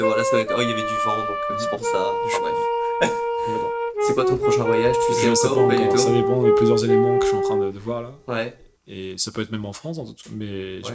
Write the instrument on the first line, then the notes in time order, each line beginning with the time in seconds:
saxophone
0.00 C5
0.45 D5
1.81 A#4
3.93 G#4
4.15 F#4
4.39 G#4
4.61 A#4
5.51 G4
6.39 G#4
6.84 G4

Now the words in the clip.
Voilà, ça va être, oh, il y avait du vent, donc euh, c'est pour ça. Enfin, bref. ouais. C'est quoi ton prochain voyage Tu sais Je encore, pas encore. Ça dépend de plusieurs éléments que je suis en train de, de voir là. Ouais. Et ça peut être même en France, en tout- mais j'ai Ouais.